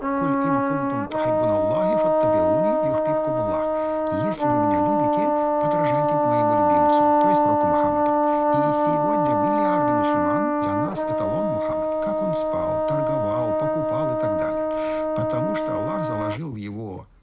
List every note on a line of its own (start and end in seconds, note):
0.00 1.09 C#4
1.10 4.36 D#4
4.36 10.91 D4
10.92 16.37 D#4